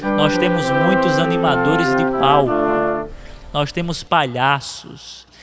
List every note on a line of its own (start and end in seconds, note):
0.00 0.31 G3
0.00 0.60 D4
0.00 1.51 G4
0.00 0.62 B4
0.31 0.62 F3
0.60 1.20 E3
0.60 2.13 C4
0.60 1.23 C5
1.20 1.81 F3
1.20 1.82 A4
1.51 2.11 F4
1.82 2.45 C3
1.82 2.43 G4
2.11 2.45 A#3
2.11 2.41 E4
2.43 3.06 D3
2.43 3.06 A3
2.43 3.08 D4
2.43 3.04 F4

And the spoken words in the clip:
Nós temos muitos animadores de palco. Nós temos palhaços.